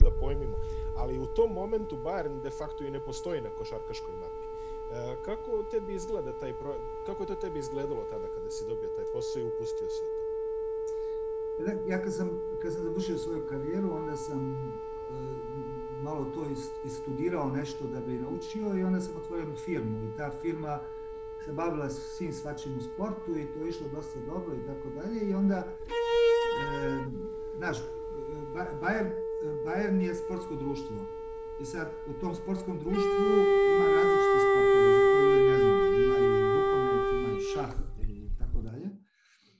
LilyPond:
\new Staff \with { instrumentName = "violin" } { \time 4/4 \tempo 4 = 51 a'1~ | a'1~ | a'1~ | a'1~ |
a'1~ | a'2 ais'4 a'4~ | a'1 | g'1 | }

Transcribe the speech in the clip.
da pojmimo. Ali u tom momentu Bayern de facto i ne postoji na košarkaškoj mapi. E, kako tebi izgleda taj pro... kako je to tebi izgledalo tada kada si dobio taj posao i upustio se u to? Ja kad sam, kad sam završio svoju karijeru, onda sam malo to istudirao nešto da bi naučio i onda sam otvorio firmu i ta firma se bavila svim svačim u sportu i to je išlo dosta dobro i tako dalje i onda e, znaš, Bayern, Bayern je sportsko društvo i sad u tom sportskom društvu ima različitih sportova za koje ljudi ne znaju. Ima i rukomet, ima i šah i tako dalje.